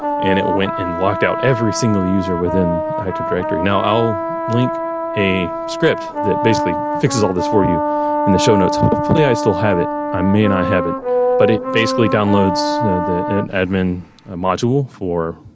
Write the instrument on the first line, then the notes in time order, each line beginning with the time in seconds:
trombone
0.00 D4
0.64 E4
2.44 D#4
3.07 E4
3.39 D#4
3.68 E4
6.13 D4
7.06 C#4
7.35 D4
10.40 C4
11.01 B3
11.61 C4
12.25 D4